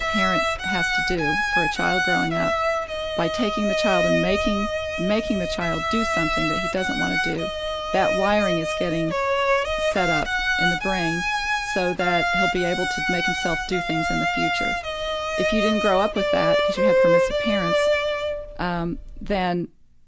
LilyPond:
\new Staff \with { instrumentName = "violin" } { \time 4/4 \tempo 4 = 104 e''4 fis''4 gis''4 fis''4 | e''4 dis''2.~ | dis''4.~ dis''16 e''2 fis''16~ | fis''8. dis''2. cis''16~ |
cis''8. dis''8 f''8 fis''4 gis''4~ gis''16~ | gis''8. f''4 fis''2 f''16~ | f''4.~ f''16 dis''2~ dis''16 | d''4 c''4 d''2 | }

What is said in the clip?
parent has to do for a child growing up by taking the child and making making the child do something that he doesn't want to do. That wiring is getting set up in the brain so that he'll be able to make himself do things in the future. If you didn't grow up with that because you had permissive parents, um, then